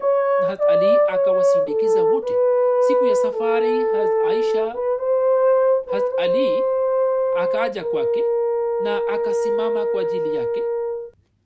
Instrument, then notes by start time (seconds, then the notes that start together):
horn
0.00 C#5
0.58 D5
1.11 C#5
1.66 A4
2.22 B4
3.32 A4
4.73 B4
4.98 C5
5.86 B4
6.11 C5
7.81 A#4